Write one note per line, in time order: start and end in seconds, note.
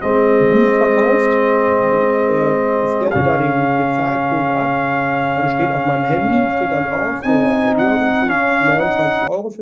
0.00 3.14 G#3
0.00 3.11 C4
0.00 9.28 G#4
0.00 3.10 D#5
3.10 6.24 C#3
3.10 7.23 C#4
3.10 7.22 F5
6.24 7.24 C#4
7.22 8.27 C4
7.22 8.27 D#4
7.22 7.74 G#5
7.78 8.29 F#5
8.27 8.77 C#4
8.27 9.28 C#4
8.27 8.79 F5
8.77 9.28 D#4
8.77 9.28 F#5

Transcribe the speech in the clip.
Buch verkauft. Mhm. Und ich äh, scanne da den Bezahlcode ab dann steht auf meinem Handy, steht dann drauf, der, der Jürgen kriegt 29 Euro für